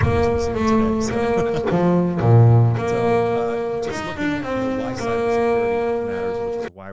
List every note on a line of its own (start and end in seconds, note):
0.01 0.54 A#3
0.54 1.09 A3
1.10 1.65 A#3
1.70 2.20 F3
2.20 2.76 A#2
2.77 3.88 A#3
3.90 4.16 D#4
4.16 4.42 D4
4.42 4.98 C4
4.99 6.65 A#3